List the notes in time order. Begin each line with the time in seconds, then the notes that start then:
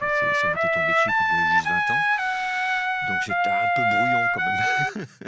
0.00 D5
0.55 E5
1.08 A5
1.64 G#5
2.18 F#5
3.28 F5
4.37 F#5